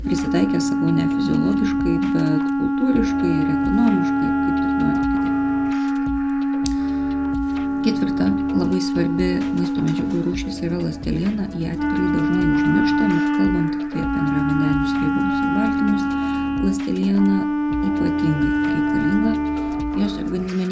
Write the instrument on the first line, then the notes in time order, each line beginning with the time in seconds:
clarinet
0.00 C#4
11.76 D4
13.90 C#4
17.13 D4